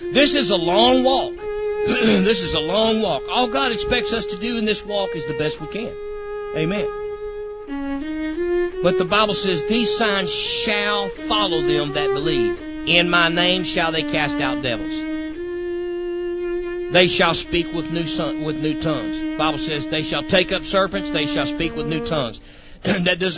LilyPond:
\new Staff \with { instrumentName = "viola" } { \time 4/4 \tempo 4 = 86 f'2 gis'4 ais'4 | gis'2. ais'4 | gis'2. cis'8 dis'8 | f'8 fis'8 gis'2 ais'4 |
dis'8 f'8 g'8 f'8 dis'2 | d'4 dis'4 f'2~ | f'4 dis'2.~ | dis'2 d'4 ais4 | }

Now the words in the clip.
this is a long walk. this is a long walk. All God expects us to do in this walk is the best we can. Amen. But the Bible says these signs shall follow them that believe. In my name shall they cast out devils. They shall speak with new with new tongues. Bible says they shall take up serpents. They shall speak with new tongues. that does